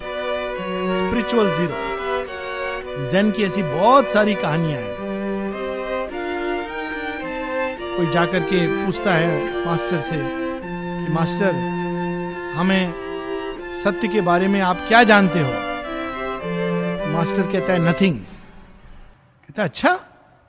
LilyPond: <<
  \new Staff \with { instrumentName = "violin" } { \time 4/4 \tempo 4 = 106 d''4 cis''4 d''4 e''4 | fis''4 d''2.~ | d''4.~ d''16 dis''4 f''4 g''16~ | g''8. a''4 ais''4 g''4 f''16~ |
f''16 g''2~ g''8 a''4~ a''16~ | a''2. ais''4 | a''2 g''4 f''4 | e''4 d''2 e''4 | }
  \new Staff \with { instrumentName = "violin" } { \time 4/4 b'4. ais'8 b'4 ais'8 b'8 | cis''4 b'2.~ | b'4.~ b'16 c''4 ais'4~ ais'16~ | ais'8. c''4 d''4 g'4 c''16~ |
c''8. d''4 c''2~ c''16~ | c''1~ | c''2 d''2~ | d''8 c''4. b'4 c''4 | }
  \new Staff \with { instrumentName = "viola" } { \time 4/4 fis'2. g'4 | fis'1~ | fis'8. g'2 f'4 dis'16~ | dis'4.~ dis'16 f'4 e'4 f'16~ |
f'4.~ f'16 e'4 f'4~ f'16~ | f'2~ f'8. g'4~ g'16 | f'2 d'2 | e'8 g'8 a'4 g'2 | }
  \new Staff \with { instrumentName = "cello" } { \time 4/4 b4 fis4 b8 d'8 cis'8 b8 | ais4 b2.~ | b8. g4 c'4 d'4 dis'16~ | dis'16 d'8 c'4 ais4. g8 a16~ |
a8. ais4 c'4 f4~ f16~ | f4.~ f16 f'4 e'4~ e'16 | f'2 b2 | c'4 f4 g4 c4 | }
>>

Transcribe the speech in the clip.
Spiritual zero. Jain की ऐसी बहुत सारी कहानियाँ हैं। कोई जाकर के पूछता है मास्टर से कि, मास्टर, हमें सत्य के बारे में आप क्या जानते हो? तो मास्टर कहता है, नथिंग। कहता है अच्छा